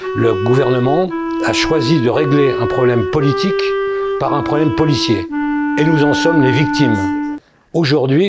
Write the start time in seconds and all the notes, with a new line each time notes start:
0.00 F#4
1.07 E4
2.12 F#4
3.17 G4
4.24 E4
5.28 D4